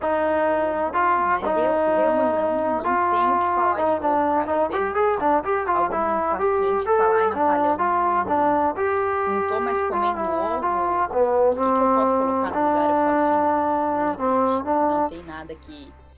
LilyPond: \new Staff \with { instrumentName = "trombone" } { \time 4/4 \tempo 4 = 127 dis'2 f'4 dis'4~ | dis'2 f'2 | dis'8 d'4 dis'8 g'8 gis'8 d'8 g'8 | f'8 e'4 g'4 a'4 d'8~ |
d'8 f'4 d'4 g'4.~ | g'4 f'8 e'4 f'4 b8~ | b8 c'2 d'4.~ | d'2 c'4 d'4 | }